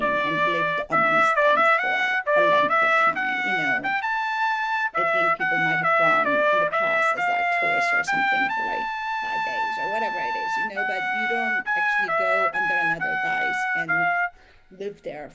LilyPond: \new Staff \with { instrumentName = "trumpet" } { \time 4/4 \tempo 4 = 134 d''2 e''4 d''8 e''8 | fis''4 d''4 e''4 fis''4~ | fis''8 g''8 a''2 e''4 | fis''4 e''4 d''4 e''4 |
f''2 g''4 a''4~ | a''1 | fis''2 gis''4 e''4 | gis''4 fis''2 f''4 | }